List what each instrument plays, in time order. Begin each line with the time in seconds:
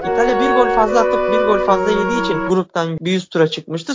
0.00 bassoon A#3, clarinet F#4, oboe C#5, flute F#5
0.85 bassoon B3, oboe B4, flute D5
1.66 bassoon F#3, oboe A#4, flute C#5
2.11 clarinet E4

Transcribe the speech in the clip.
İtalya 1 gol fazla atıp 1 gol fazla yediği için gruptan bir üst tura çıkmıştı.